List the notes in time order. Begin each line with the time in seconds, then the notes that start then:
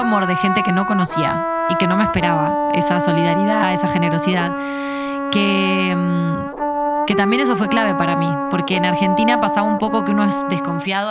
0.00 F#4
1.10 E4
2.18 D4
4.38 C#4
6.58 D4
7.10 G4
7.62 C#4
8.73 D4
9.82 C#4